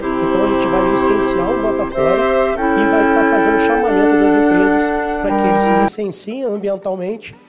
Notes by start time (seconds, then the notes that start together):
0.00 C3 E4 G4 C5
1.91 C4 G4 C5 E5
2.54 C#4 E4 A4 G5
3.82 D4 F#5
5.27 G3 A#4 G5
5.61 E4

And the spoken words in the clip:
Então a gente vai licenciar um bota fora e vai estar tá fazendo o chamamento das empresas para que eles se licenciem ambientalmente